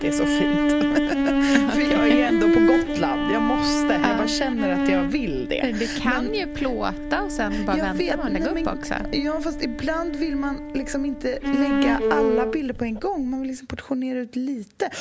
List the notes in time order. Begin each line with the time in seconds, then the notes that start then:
0.00 D4
1.12 C#4
1.72 D4
2.28 E4
2.86 D4
4.56 C#4
5.12 D4
11.43 C#4
11.99 A3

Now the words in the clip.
det är så fint. Okay. för jag är ändå på Gotland, jag måste. Ja. Jag bara känner att jag vill det. Du kan men, ju plåta och sen bara vänta vet, att lägga upp också. Ja, fast ibland vill man liksom inte lägga alla bilder på en gång. Man vill liksom portionera ut lite.